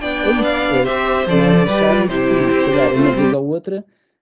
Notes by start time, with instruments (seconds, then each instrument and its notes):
0.00 cello B3, viola D4, violin D5 G5
0.43 violin F5
0.82 cello C4, viola G4, violin C5 E5
1.26 cello F3, viola A4, violin D5
1.64 cello G3, viola G4, violin B4
1.88 viola F4
2.08 cello C3, viola E4, violin G4 C5
2.50 cello C4
2.71 cello A#3, viola D4
2.93 cello A3, viola C4, violin F4
3.15 cello G3, violin G4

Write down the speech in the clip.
É isso, é nós acharmos que, se calhar, uma vez ou outra,